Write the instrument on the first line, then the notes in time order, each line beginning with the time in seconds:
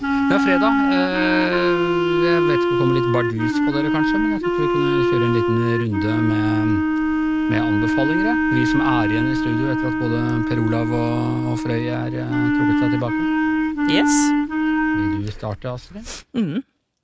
clarinet
0.00 C#4
1.10 D#4
1.50 F4
3.36 D#4
3.52 D4
3.70 D#4
4.40 F4
5.89 D#4
12.29 D4
13.04 D#4
13.74 D4
14.47 D#4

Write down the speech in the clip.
Det er fredag. Eh, jeg vet ikke, det kommer litt bardus på dere kanskje, men jeg tenkte vi kunne kjøre en liten runde med, med anbefalinger. jeg. Vi som er igjen i studio etter at både Per Olav og, og Frøy er uh, trukket seg tilbake. Yes. Vil du starte, Astrid? Mm.